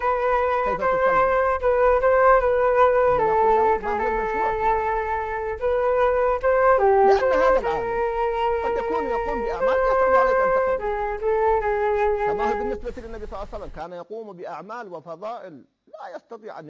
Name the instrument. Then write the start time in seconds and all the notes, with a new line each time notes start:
flute
0.00 B4
0.80 C5
1.60 B4
2.01 C5
2.40 B4
3.18 A4
3.82 G#4
3.99 A4
5.59 B4
6.42 C5
6.78 G4
7.20 C5
7.62 A#4
9.59 C5
10.78 G#4
11.21 A4
11.61 G#4